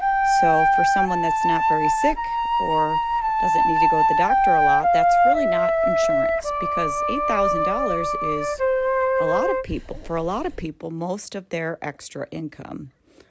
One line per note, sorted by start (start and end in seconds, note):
0.00 1.06 G5
1.06 2.13 A5
2.15 3.21 A#5
3.21 4.28 A5
4.28 4.81 G5
4.82 5.34 F5
5.34 6.41 E5
6.43 8.57 D5
8.58 9.65 C5